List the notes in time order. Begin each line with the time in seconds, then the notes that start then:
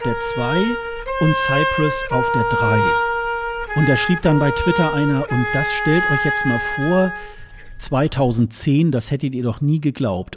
0.00 A#4
1.05 C5
2.10 A#4
3.67 G#4
4.23 A#4
5.28 G#4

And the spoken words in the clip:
der 2 und Cyprus auf der 3. Und da schrieb dann bei Twitter einer, und das stellt euch jetzt mal vor, 2010, das hättet ihr doch nie geglaubt.